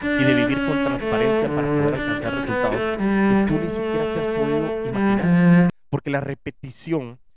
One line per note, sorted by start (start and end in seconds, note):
0.02 0.50 D4
0.50 0.99 C#4
1.00 1.46 A3
1.46 1.96 D3
1.96 2.21 D4
2.25 2.47 C#4
2.47 2.72 B3
2.74 2.98 A3
2.98 3.47 G3
3.48 4.93 A3
4.93 5.18 G3
5.22 5.70 F3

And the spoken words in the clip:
y de vivir con transparencia para poder alcanzar resultados que tú ni siquiera te has podido imaginar porque la repetición,